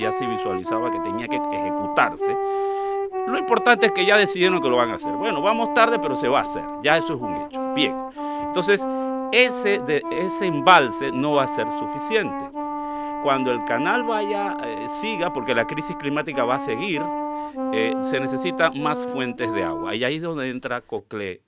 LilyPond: \new Staff \with { instrumentName = "saxophone" } { \time 4/4 \tempo 4 = 96 fis'4 e'4 d'4. g'8~ | g'4 fis'4 g'4 e'4 | d'2. e'8 d'8 | c'4 d'4 c'4 b4 |
e'2 d'4. cis'8 | d'1~ | d'2 cis'4 d'4 | c'2 b4 e'4 | }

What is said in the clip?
ya se visualizaba que tenía que ejecutarse. Lo importante es que ya decidieron que lo van a hacer. Bueno, vamos tarde, pero se va a hacer. Ya eso es un hecho. Bien. Entonces, ese, de, ese embalse no va a ser suficiente. Cuando el canal vaya, eh, siga, porque la crisis climática va a seguir, eh, se necesitan más fuentes de agua. Y ahí es donde entra Coclé